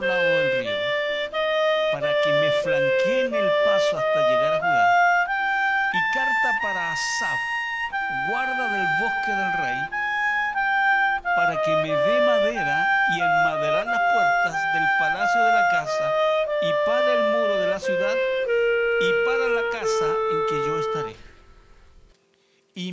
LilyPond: \new Staff \with { instrumentName = "clarinet" } { \time 4/4 \tempo 4 = 91 c''4 d''4 dis''4 d''4 | c''4 d''4 dis''4 f''4 | g''4 a''4 ais''2 | g''2. gis''4 |
g''4 f''8 dis''8 d''4 g''4 | f''8 dis''8 f''4 g''4 f''4 | dis''4 d''2 c''4 | ais'2 a'2 | }